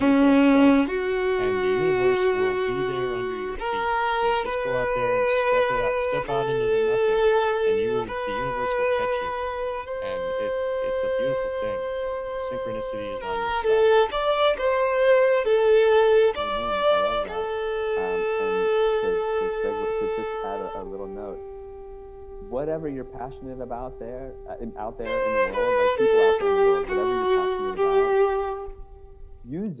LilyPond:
\new Staff \with { instrumentName = "violin" } { \time 4/4 \tempo 4 = 67 cis'4 fis'2. | ais'4 b'2 a'4~ | a'4 b'2 c''4~ | c''2~ c''8. ais'8 a'8 d''16~ |
d''16 c''4 a'4 d''4 a'8.~ | a'2.~ a'16 g'8.~ | g'1 | c''8 b'8 a'8 g'8 fis'4 g'4 | }